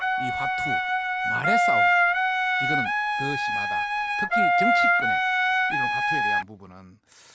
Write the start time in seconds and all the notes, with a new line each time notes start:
0.00 F#5
1.43 F5
2.14 F#5
2.85 G#5
4.30 F5
5.01 F#5
5.70 G#5